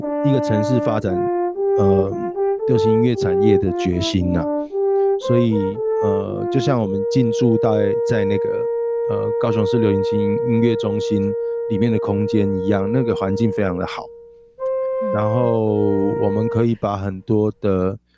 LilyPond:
\new Staff \with { instrumentName = "horn" } { \time 4/4 \tempo 4 = 115 d'2 f'4 g'4 | f'8 g'8 a'4 g'4 f'8 e'8 | d'4 g'4 c''8 ais'8 a'4 | f'4 ais'2.~ |
ais'1~ | ais'1~ | ais'1 | c''2 ais'2 | }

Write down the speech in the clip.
一个城市发展，呃，流行音乐产业的决心呐、所以呃，就像我们进驻在在那个呃高雄市流行音乐中心里面的空间一样，那个环境非常的好。嗯。然后我们可以把很多的